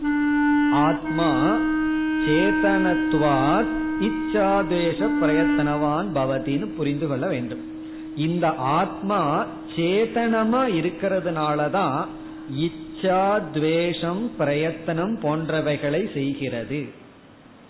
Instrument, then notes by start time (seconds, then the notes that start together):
clarinet
0.00 D4
1.01 D#4
4.94 D4
5.90 D#4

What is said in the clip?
ஆத்மா சேதனத்துவாத் இச்சாதேச பிரயத்தனவான் பவதின்னு புரிந்து கொள்ள வேண்டும். இந்த ஆத்மா சேதனமா இருக்கிறதுனாலதான் இச்சா துவேஷம் பிரயத்தனம் போன்றவைகளை செய்கிறது.